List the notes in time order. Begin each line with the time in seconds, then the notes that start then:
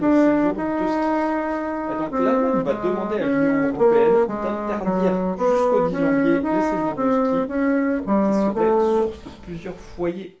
0.00 D4
0.56 D#4
2.11 C4
2.66 G#3
3.19 C#4
3.78 A#3
4.27 G#3
4.84 F#3
5.37 B3
5.91 C#4
6.42 D#4
6.96 C4
7.47 C#4
8.06 G3
8.53 A3